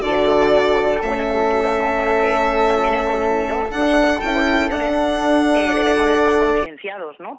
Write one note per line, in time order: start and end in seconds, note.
0.00 0.98 D3
0.00 0.99 F#4
0.00 5.67 A4
0.00 0.99 D5
1.02 3.71 A3
1.02 3.70 C#4
1.02 3.71 E5
3.70 4.19 D4
3.70 4.20 D4
3.70 4.20 F#5
4.20 4.69 C#4
4.20 4.70 E4
4.20 4.69 G5
4.69 6.66 D4
4.69 5.69 D4
4.69 6.66 F#5
5.67 6.66 A4
5.67 6.65 D5